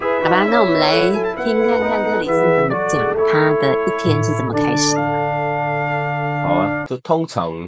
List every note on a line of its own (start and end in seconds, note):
0.00 0.21 E4
0.00 0.21 G#4
0.00 0.46 B4
0.00 0.89 E5
0.22 0.44 D#4
0.22 0.44 F#4
0.44 0.67 C#4
0.44 1.79 E4
0.44 1.12 C#5
0.68 0.90 B3
0.89 1.12 A3
0.89 1.11 F#5
1.12 1.34 F#3
1.12 1.35 A4
1.12 1.24 G#5
1.24 1.35 A5
1.36 1.55 B3
1.36 2.03 B4
1.36 2.26 F#5
1.55 1.78 A3
1.81 2.25 B3
1.81 2.24 D#4
2.03 2.26 A4
2.24 2.69 E3
2.24 2.70 B3
2.24 2.69 G#4
2.24 2.69 E5
2.69 2.91 F#3
2.69 3.16 F#4
2.69 6.86 A4
2.69 3.14 D5
2.94 3.13 G#3
3.13 4.03 A3
3.13 4.52 E4
3.13 4.52 C#5
4.05 4.50 A2
4.52 6.44 D3
4.52 6.86 D4
4.52 4.95 D5
4.95 6.86 F5
6.44 6.86 D4